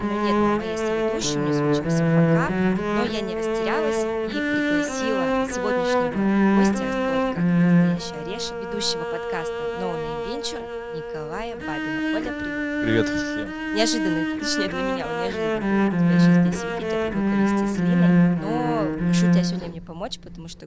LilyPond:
\new Staff \with { instrumentName = "cello" } { \time 4/4 \tempo 4 = 98 gis4 a4 d4 e4 | fis8 gis8 a2 d'4 | c'4 b4 g4 c'4 | f4 ais2.~ |
ais2. dis'4 | d'2 dis'4. d'8 | c'8 ais8 a8 g8 f4 ais8 a8 | g4 f4 dis4 f4 | }